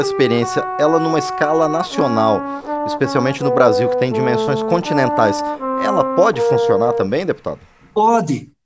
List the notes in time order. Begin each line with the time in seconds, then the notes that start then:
0.00 G4
0.40 F#4
1.89 C#4
2.65 D4
3.00 C#4
3.36 B3
4.07 A3
4.84 D4
5.58 C4
6.34 A#3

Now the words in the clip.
experiência, ela numa escala nacional, especialmente no Brasil, que tem dimensões continentais, ela pode funcionar também, deputado? Pode,